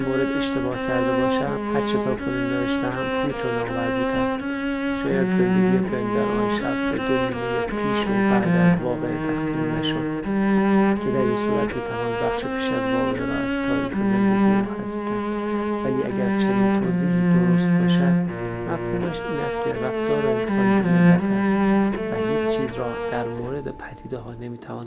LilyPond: \new Staff \with { instrumentName = "cello" } { \time 4/4 \tempo 4 = 82 cis'4 c'4 gis4 cis'4 | c'8 ais8 c'4 cis'4 fis4 | gis4 cis'8 c'8 ais8 gis8 g8 f8 | dis2 g4 gis4 |
ais4 c'4 cis'4 g4 | gis2 g4 f4~ | f4 ais,4 ais4 a4 | g8 f8 g4 a4 ais4 | }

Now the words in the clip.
مورد اشتباه کرده باشم هر چه تا کنون نوشتم پوچ و نامربوط است. شاید زندگی بن در آن شب به دو نیمه پیش و بعد از واقع تقسیم نشد که در این صورت می‌توان بخش پیش از واقع را از تاریخ زندگی او حذف کرد. ولی اگر چنین توضیحی درست باشد مفهومش این است که رفتار انسان بی علت است. و هیچ چیز را در مورد پدیده ها نمی‌توان